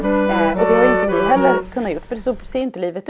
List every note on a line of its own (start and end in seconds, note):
0.00 0.53 G3
0.00 0.27 D4
0.00 0.56 B4
0.27 0.54 E4
0.53 1.06 F#3
0.53 1.07 F#4
0.53 1.07 A4
0.53 1.09 D5
1.07 1.34 E3
1.07 1.34 G4
1.07 1.34 B4
1.07 1.62 C#5
1.34 1.60 F#3
1.34 1.62 F#4
1.34 1.61 A#4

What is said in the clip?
Eh, och det har ju inte ni heller kunnat gjort för så ser inte livet